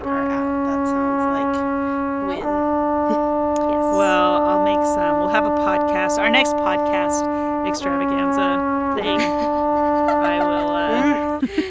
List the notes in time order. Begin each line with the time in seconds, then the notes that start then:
0.00 C#4
2.42 D4
7.79 C#4
9.03 D4